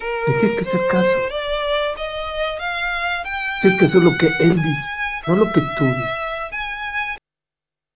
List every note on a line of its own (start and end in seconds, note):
0.00 0.63 A#4
0.65 1.30 C5
1.30 1.95 D5
1.96 2.59 D#5
2.59 3.24 F5
3.24 3.89 G5
3.89 4.54 F#5
4.57 5.22 G#5
5.23 6.51 E5
6.51 7.17 G#5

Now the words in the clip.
le tienes que hacer caso. Tienes que hacer lo que Él dice, no lo que tú dices.